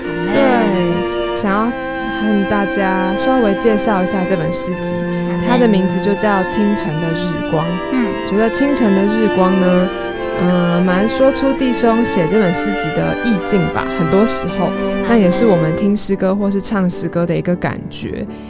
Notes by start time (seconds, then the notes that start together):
0.00 D4 F4 A#4 A#5
0.73 A#3 D5
1.44 C4 E4 C5 G5
4.71 F3 F4 A5
6.16 F4
6.51 E4
6.90 D4 D5
7.60 E4 G4 A#5
8.00 C5
8.32 F4 A5
8.69 E4
9.04 D4 D5
9.38 C4
9.77 A#3 G5
10.12 A3 C5
10.48 A#3 D5
10.84 C4 E4 C5
11.24 A#4
11.59 C#4 A4 A5
12.30 D4 F5
13.02 B3 G4 G5
13.41 F5
13.73 C4 E5
14.47 G3 B3 D5
15.17 C3 E4 C5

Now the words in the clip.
阿门。对，想要和大家稍微介绍一下这本诗集，它的名字就叫《清晨的日光》。嗯觉得清晨的日光呢，嗯、蛮说出弟兄写这本诗集的意境吧。很多时候，那也是我们听诗歌或是唱诗歌的一个感觉。